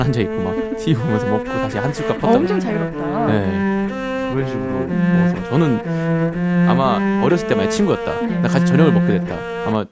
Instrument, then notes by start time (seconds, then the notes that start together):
cello
0.02 A3
0.98 B3
1.46 C4
1.72 B3
1.95 A3
2.20 G3
2.41 F#3
2.71 E3
2.92 D3
3.41 G3
3.89 C4
4.40 C3
4.88 F3
5.37 A#3
5.84 E3
6.34 F3
6.81 G3
7.32 A3
7.80 A#3
8.28 F3
9.31 A#3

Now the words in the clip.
앉아 있고 막 TV 보면서 먹고 다시 한 숟갈 어, 퍼다가 엄청 자유롭다. 네 그런 식으로 음. 먹어서 저는 아마 어렸을 때 만약 친구였다. 네. 나 같이 저녁을 먹게 됐다. 아마